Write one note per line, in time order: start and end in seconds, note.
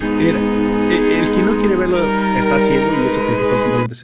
0.00 0.97 G#2
0.00 1.93 B3
0.00 1.92 D#4
0.00 1.92 G#4
0.98 1.94 G#3
1.92 2.90 G3
1.92 3.86 D#4
1.92 2.89 A#4
1.92 3.37 A#4
2.90 3.86 G#3
2.90 3.86 B4
3.37 3.85 G#4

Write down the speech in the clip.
era, el que no quiere verlo está ciego y eso que el que está usando lentes